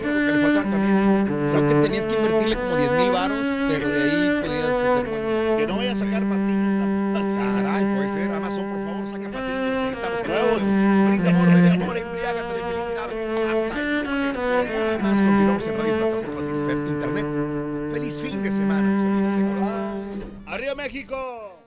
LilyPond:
\new Staff \with { instrumentName = "cello" } { \time 4/4 \tempo 4 = 95 d'4 g4 d4 a4 | b4 cis'4 d'4 b4 | a4 g2.~ | g2~ g8. c'4 ais16~ |
ais16 a8 g4 f4 ais4~ ais16~ | ais8. a4 d'8 cis'8 b8 a8 g16~ | g8. a4 d2~ d16~ | d4 g2. | }